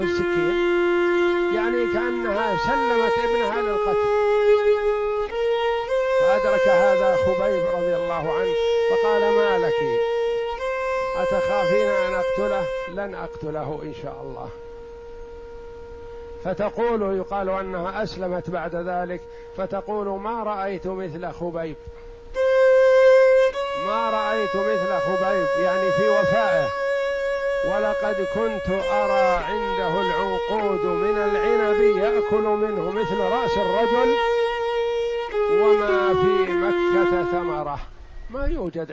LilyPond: \new Staff \with { instrumentName = "violin" } { \time 4/4 \tempo 4 = 51 f'2 ais'4 gis'4~ | gis'8 ais'8 c''2 ais'4~ | ais'4 c''2 ais'4~ | ais'1~ |
ais'2. c''4 | cis''1~ | cis''8 c''8 ais'4 gis'2 | ais'2 gis'8 fis'8 f'4 | }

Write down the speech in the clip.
السكين. يعني كأنها سلمت ابنها للقتل. فأدرك هذا خبيب رضي الله عنه فقال ما لك؟ أتخافين أن أقتله؟ لن أقتله إن شاء الله. فتقول يقال أنها أسلمت بعد ذلك فتقول ما رأيت مثل خبيب؟ ما رأيت مثل خبيب يعني في وفائه. ولقد كنت أرى عنده العنقود من العنب يأكل منه مثل رأس الرجل وما في مكة ثمرة. ما يوجد